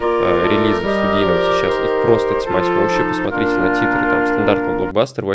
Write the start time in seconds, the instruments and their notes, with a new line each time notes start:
0.00 bassoon A#3, clarinet F4, oboe A#4, flute D5
0.42 bassoon A3
0.82 bassoon G3, clarinet G4, flute D#5
1.22 bassoon F3, flute D5
1.65 bassoon D#3, flute C5
2.45 bassoon F3, clarinet F4, oboe A4
2.89 clarinet D#4
3.29 bassoon A#2, clarinet D4, oboe F4, flute A#4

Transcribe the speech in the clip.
э, релиза студийного сейчас, их просто тьма тьмущая, посмотрите на титры там стандартного блокбастера, вы